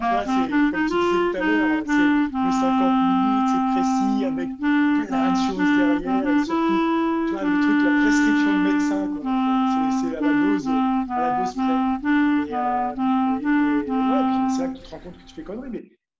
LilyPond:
\new Staff \with { instrumentName = "clarinet" } { \time 4/4 \tempo 4 = 130 ais8 c'8 d'8 dis'8 f'4 dis'4 | d'4 c'2.~ | c'2 d'4 c'4 | d'4 c'8 d'8 e'2 |
d'1 | c'2 d'4 c'4 | b4 c'4 d'4 b4 | c'4 d'4 c'2 | }